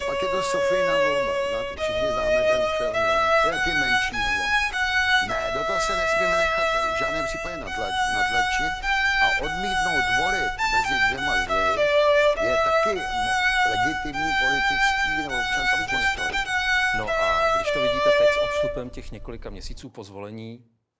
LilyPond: \new Staff \with { instrumentName = "violin" } { \time 4/4 \tempo 4 = 102 cis''2. dis''4~ | dis''4 e''4 fis''4 gis''4 | fis''4 e''2.~ | e''4 fis''2 g''4 |
fis''2 a''8 g''8 fis''8 e''8 | d''4 e''4 fis''2 | g''2 fis''4 g''8 fis''16 g''16 | fis''4 e''4 d''2 | }